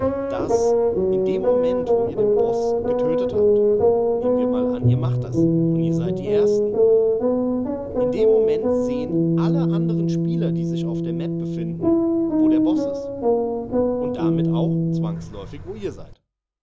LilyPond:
\new Staff \with { instrumentName = "tuba" } { \time 4/4 \tempo 4 = 127 cis'4 ais4 fis4 b4 | ais8 gis8 ais4 b4 gis4 | ais4 b4~ b16 b,4 e8.~ | e8. fis8 gis4 a4 b8.~ |
b16 cis'8 b8 a4 b4 e8.~ | e1~ | e4 e'4 dis'4 cis'4 | ais4 b4 e2 | }